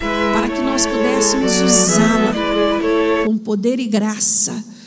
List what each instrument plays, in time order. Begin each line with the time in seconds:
0.00 cello G#3, viola E4, violin B4 E5
0.47 cello A3, violin A4 C#5
0.93 cello G#3
1.41 cello F#3, viola F#4, violin D5
1.87 cello E3, viola B3, violin G#4 E5
2.11 cello F#3, violin A4
2.32 cello G#3, viola E4, violin B4 D5
2.54 violin G#4
2.71 violin B4
2.81 cello A3, violin A4 C#5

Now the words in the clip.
para que nós pudéssemos usá-la com poder e graça,